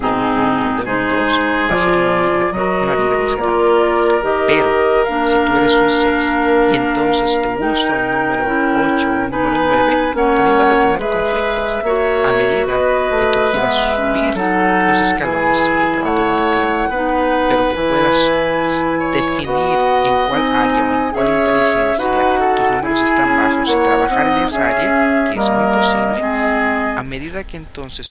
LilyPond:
<<
  \new Staff \with { instrumentName = "flute" } { \time 4/4 \tempo 4 = 71 gis'4 c''4 d''4 dis''4 | d''4 dis''4 f''2~ | f''4 g''2 gis''4 | fis''4 e''2 dis''4 |
e''4 fis''4 gis''4 fis''4~ | fis''4 gis''2 fis''4 | gis''4 e''4 fis''4 gis''4 | fis''4 e''4 dis''2 | }
  \new Staff \with { instrumentName = "oboe" } { \time 4/4 dis'4 gis'2 ais'4~ | ais'1~ | ais'2. b'4 | cis''4 b'4 cis''4 b'4~ |
b'4 a'4 gis'4 cis''4 | b'2~ b'8 cis''8 dis''4~ | dis''4 cis''4 b'8 a'8 gis'4 | cis''8 dis''8 gis'4 ais'4 gis'4 | }
  \new Staff \with { instrumentName = "clarinet" } { \time 4/4 c'4 dis'4 f'4 fis'4 | f'4 g'4 d'2~ | d'4 dis'4 e'4 dis'4 | cis'4 gis'4 fis'2 |
b8 cis'8 dis'4 e'2 | dis'4 e'2 fis'4 | dis'4 gis'4 fis'4 e'4~ | e'8 dis'8 cis'4 ais4 c'4 | }
  \new Staff \with { instrumentName = "bassoon" } { \time 4/4 gis,4 gis4 f4 fis8 gis8 | ais4 dis4 ais2~ | ais4 dis'4 cis'4 b4 | ais4 gis4 ais4 b8 a8 |
gis4 fis4 e4 a4 | b4 e2 b4 | c'4 cis'4 dis'4 e'8 cis'8 | ais8 c'8 cis'4 g4 gis4 | }
>>